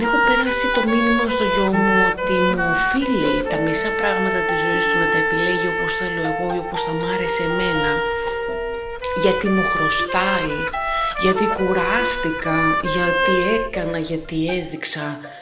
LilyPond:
\new Staff \with { instrumentName = "oboe" } { \time 4/4 \tempo 4 = 140 ais'4 b'4 cis''4 b'4 | a'4 b'4 fis'4 b'4 | a'1~ | a'2.~ a'8. ais'16~ |
ais'1~ | ais'4 b'4 d''4. c''8~ | c''8 b'8 e''4 d''8 a'8 b'4~ | b'4 d''4 c''2 | }